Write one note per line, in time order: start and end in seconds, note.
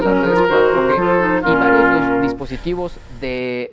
0.00 0.23 F#3
0.00 0.26 C#4
0.00 0.94 A#4
0.00 0.48 A#4
0.23 0.47 F3
0.23 0.34 D#4
0.34 0.46 F4
0.48 0.72 D#3
0.48 0.95 F#4
0.48 1.43 C5
0.72 0.96 C3
0.96 1.43 F3
0.96 1.18 F4
0.96 1.41 A4
1.18 1.42 D#4
1.41 2.37 A#2
1.41 2.38 C#4
1.41 2.36 F4
1.41 2.38 A#4